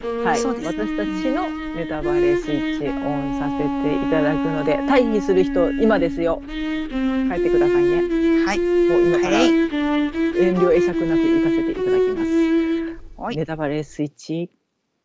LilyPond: \new Staff \with { instrumentName = "viola" } { \time 4/4 \tempo 4 = 148 ais4. dis'2~ dis'8~ | dis'4 f'4 dis'4 cis'4~ | cis'1~ | cis'1 |
dis'4 c'4 f'2 | e'4 f'2 e'4 | d'4 e'8 f'8 g'8 f'8 e'4~ | e'4 fis'4 e'2 | }